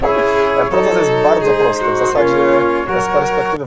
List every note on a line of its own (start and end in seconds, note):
0.00 0.70 C#4
0.00 0.71 E4
0.00 0.70 G#4
0.00 1.44 C#5
0.70 1.42 F#3
0.70 2.14 D#4
0.70 1.40 A4
1.40 2.13 G#3
1.40 1.76 G#4
1.40 2.15 C5
1.81 2.15 F#4
2.14 2.86 A#3
2.14 2.86 C#4
2.14 2.86 F4
2.14 3.57 C#5
2.86 3.57 F#3
2.86 3.57 F#4
2.86 3.57 A#4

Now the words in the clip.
Proces jest bardzo prosty. W zasadzie z perspektywy